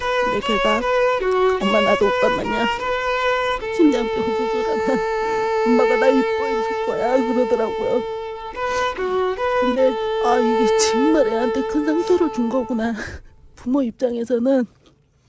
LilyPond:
\new Staff \with { instrumentName = "violin" } { \time 4/4 \tempo 4 = 149 b'4 cis''4 b'4 fis'4 | cis''4 b'4 ais'4 b'4~ | b'4 a'2.~ | a'1~ |
a'1~ | a'4~ a'16 b'4 fis'4 b'8.~ | b'16 a'2.~ a'8.~ | a'1 | }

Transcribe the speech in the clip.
근데 걔가 엄마 나도 오빠 마냥 심장병 수술하면 엄마가 나 이뻐해 줄 거야 그러더라고요. 근데 아 이게 정말 애한테 큰 상처를 준 거구나. 부모 입장에서는